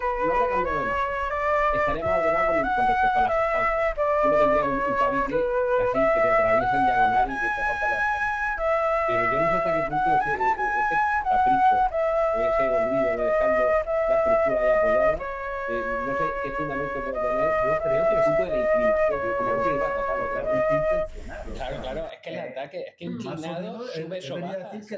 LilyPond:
\new Staff \with { instrumentName = "flute" } { \time 4/4 \tempo 4 = 91 b'4 cis''4 d''4 e''4 | fis''4 e''4 d''4 cis''4 | b'4 e''4 fis''4 gis''4~ | gis''4 e''2 fis''8 gis''16 a''16 |
gis''4 fis''4 e''2 | dis''4 e''4 dis''4 cis''4~ | cis''2 dis''4 e''4 | dis''4 cis''2 dis''4 | }